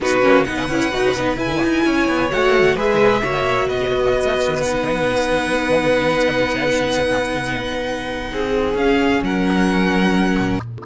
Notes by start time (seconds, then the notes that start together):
0.00 B3 D#4 F#4 B4
0.21 A#3 C#4
0.44 B3 D#4 B4 F#5
0.68 C#4 E4
0.91 D#4 F#4
1.16 B3 D#4
1.36 E4 G#5
1.62 D#4
1.85 C#4 C#5
2.08 B3
2.30 A3 F#4 F#5
2.75 G#3 G#4 B4 E5
3.23 A#3 F#4 C#5
3.67 B3 B4 D#5
4.60 D#4 F#5
8.32 C4 G#4
8.74 C#4 F5
9.22 F#3 A#4 F#5